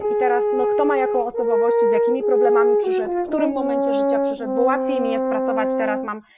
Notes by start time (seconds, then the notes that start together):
0.00 G#4
1.33 A#4
2.19 G#4
2.83 F#4
3.05 F4
3.28 D#4
3.49 C#4
4.36 C4